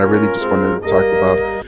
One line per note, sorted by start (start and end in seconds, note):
0.00 0.39 A#3
0.00 0.39 C#4
0.00 0.82 F4
0.00 0.81 A#4
0.39 0.80 G#3
0.39 0.80 C4
0.81 1.62 G3
0.81 1.62 A#3
0.81 1.62 A#4
0.81 1.62 D#5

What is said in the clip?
I really just wanted to talk about